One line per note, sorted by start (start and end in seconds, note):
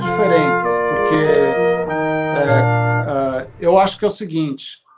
0.00 0.61 F3
0.00 1.22 F4
0.00 0.65 A4
0.00 0.64 F5
0.61 0.92 A#3
0.61 3.11 A#4
0.61 1.24 D5
0.95 1.26 G#3
1.24 1.55 F#3
1.24 1.86 A#3
1.24 1.85 D#5
1.55 1.86 F3
1.86 2.47 D#3
1.86 2.45 D#4
1.86 2.46 G5
2.45 3.08 A#2
2.45 3.06 D4
2.45 3.07 F5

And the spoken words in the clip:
diferentes, porque é, é, eu acho que é o seguinte: